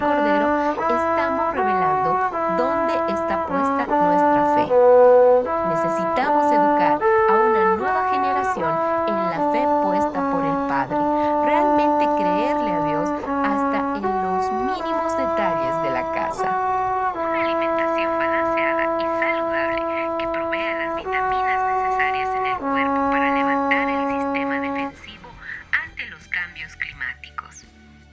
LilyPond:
\new Staff \with { instrumentName = "trombone" } { \time 4/4 \tempo 4 = 77 d'4 e'4 fis'4 e'4~ | e'8 cis'8 d'4 b4 e'4 | d'4 a'4 fis'4 e'4 | d'4 cis'4 d'2~ |
d'4 cis'4 fis'4 e'4~ | e'4 fis'4 e'2~ | e'2. fis'4~ | fis'4 cis'2. | }